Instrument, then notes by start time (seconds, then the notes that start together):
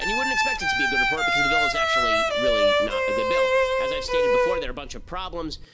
violin
0.00 A5
0.60 G5
1.17 F5
1.73 E5
2.30 D5
2.90 C5
4.07 B4